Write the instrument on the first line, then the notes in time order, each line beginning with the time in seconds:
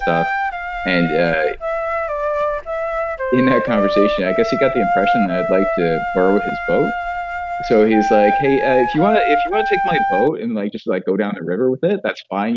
flute
0.00 G5
0.51 F5
1.60 E5
2.08 D5
2.65 E5
3.17 C5
3.67 D5
4.23 E5
4.74 F5
5.27 E5
5.79 F5
7.90 G5
8.43 G#5
8.96 F5
9.50 G5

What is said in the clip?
stuff. And uh, in that conversation, I guess he got the impression that I'd like to borrow his boat so he's like, "Hey, uh, if you want to, if you want to take my boat and like just like go down the river with it, that's fine.